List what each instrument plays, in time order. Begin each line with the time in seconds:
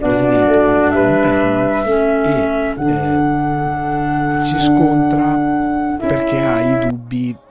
0.00 tuba B3, clarinet D4, flute F#4 D5
0.47 tuba A3
0.90 tuba G3, flute B4 E5
1.84 tuba A3, clarinet C#4, flute A4
2.76 tuba D3, clarinet D4, flute F#5
4.59 tuba D4
5.99 tuba C#4, clarinet E4, flute E5